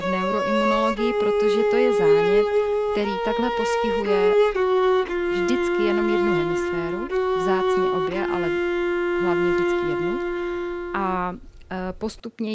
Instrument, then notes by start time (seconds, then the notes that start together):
violin
0.00 C#5
0.96 G#4
3.03 A#4
4.05 G#4
4.54 F#4
5.08 F4
7.09 F#4
8.13 F4